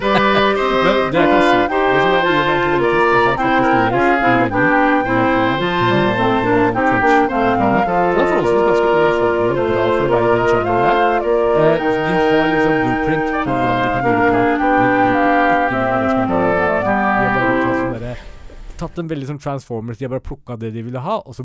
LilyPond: <<
  \new Staff \with { instrumentName = "flute" } { \time 4/4 \tempo 4 = 107 d''4 dis''4 f''4 g''4 | a''4 ais''4 g''4 f''4 | g''2 a''2 | g''4 f''4. dis''8 d''4~ |
d''4 c''4 d''8 dis''8 f''4 | d''4 g''2. | f''2 g''4 f''4 | e''4 d''2 c''4 | }
  \new Staff \with { instrumentName = "oboe" } { \time 4/4 b'4 c''4 b'4 c''4~ | c''4 d''4 c''8 ais'8 gis'4 | g'4 c''2. | g'4 c''8 ais'8 a'4 ais'4~ |
ais'4 c''4 ais'4 c''4 | ais'2.~ ais'8. d''16 | c''4 ais'8 gis'8 g'2~ | g'4 a'4 g'2 | }
  \new Staff \with { instrumentName = "clarinet" } { \time 4/4 g'2 f'4 g'4 | f'2 e'4 f'8 e'8 | d'4 e'4 f'4 c'8 d'8 | dis'8 d'8 c'4 f'2~ |
f'1~ | f'4 dis'2.~ | dis'4 d'2. | c'4. b16 a16 b4 e'4 | }
  \new Staff \with { instrumentName = "bassoon" } { \time 4/4 g4 c'4 d'4 dis'4 | f'4 ais4 c'4 cis'8 c'8 | b4 c'4 f8 g8 a8 ais8 | c'8 ais8 a8 g8 f4 ais4~ |
ais4 a4 ais4 a4 | ais4 dis2. | gis4 ais4 b2 | c'4 f4 g4 c4 | }
>>